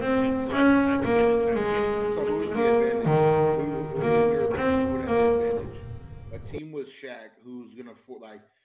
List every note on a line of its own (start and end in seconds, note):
0.00 0.50 C4
0.52 1.02 C#4
1.04 1.54 A#3
1.55 2.55 G#3
2.55 3.05 A#3
3.05 4.02 D#3
4.02 4.52 A#3
4.57 5.06 C4
5.06 5.56 A#3